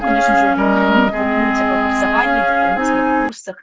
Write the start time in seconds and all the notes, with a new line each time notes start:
0.00 C#4 G#4 F5
0.56 G3 A#4 D#5
1.12 G#3 C4 G#4
2.21 C#4 F5
2.74 C4 D#4 G#5